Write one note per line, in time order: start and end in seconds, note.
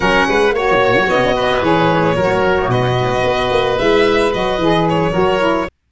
0.00 0.27 F#3
0.00 0.51 C#4
0.00 0.26 A#4
0.00 0.54 F#5
0.27 0.51 G#3
0.27 0.54 B4
0.51 1.06 A#3
0.51 1.62 F#4
0.51 1.35 C#5
0.51 1.09 C#5
1.08 1.61 B3
1.08 1.63 D#5
1.35 2.15 B4
1.61 2.15 E3
1.61 2.16 G#4
1.61 2.70 C#5
2.15 2.68 F#3
2.15 3.77 F#4
2.15 2.69 A#4
2.68 3.22 B2
2.68 5.12 B4
2.68 3.78 D#5
3.23 3.50 B3
3.51 3.78 A#3
3.77 4.33 G#3
3.77 4.31 E4
3.77 4.32 E5
4.32 4.57 F#3
4.32 4.59 F#4
4.32 4.87 D#5
4.57 5.11 E3
4.57 5.12 G#4
4.89 5.69 C#5
5.12 5.68 F#3
5.12 5.39 F#4
5.12 5.66 A#4
5.39 5.66 E4